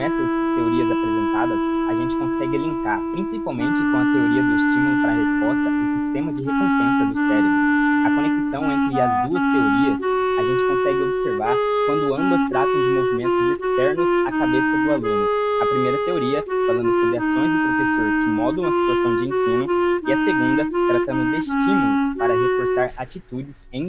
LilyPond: \new Staff \with { instrumentName = "clarinet" } { \time 4/4 \tempo 4 = 84 e'1~ | e'4 d'2.~ | d'4 cis'4 d'2 | cis'8 b8 cis'4 fis'2 |
gis'4 cis'8 fis'4 f'8 fis'8 f'8 | dis'4 gis'2 fis'8 f'8 | dis'2 f'4 fis'8 f'8 | dis'4 f'8 dis'8 cis'4 fis'4 | }